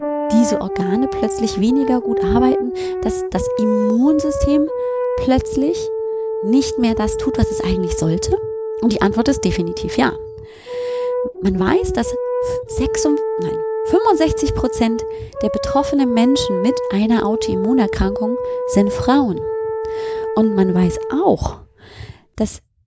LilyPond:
\new Staff \with { instrumentName = "horn" } { \time 4/4 \tempo 4 = 90 d'4 g'4. a'8 g'4 | fis'4 b'4 cis''4 b'4 | a'1~ | a'1 |
b'4 fis'4 b'4 a'4~ | a'2. cis''4 | b'4. a'4. b'4~ | b'4 a'2. | }